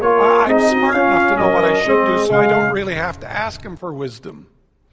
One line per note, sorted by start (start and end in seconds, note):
0.00 0.45 A#3
0.00 0.47 F4
0.00 0.48 A#4
0.00 0.46 C#5
0.45 0.91 C4
0.45 0.93 D#4
0.45 0.69 G#4
0.45 0.92 D#5
0.69 0.92 F#4
0.92 1.38 C#4
0.92 1.85 C#4
0.92 1.38 F4
0.92 1.37 F5
1.37 1.84 F#3
1.37 1.85 A#4
1.37 2.28 D#5
1.85 2.30 G#3
1.85 2.28 C4
1.85 2.77 G#4
2.28 2.75 C#3
2.28 2.74 G#3
2.28 2.77 F5